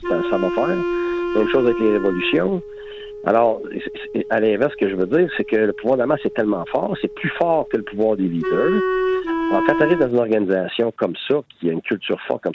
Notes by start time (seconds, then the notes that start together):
0.02 F4
2.43 G#4
8.40 F#4
9.22 E4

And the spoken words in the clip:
ça va faire. Même chose avec les révolutions. Alors, à l'inverse, ce que je veux dire, c'est que le pouvoir de la masse est tellement fort, c'est plus fort que le pouvoir des leaders. Alors, quand tu arrives dans une organisation comme ça, qui a une culture forte comme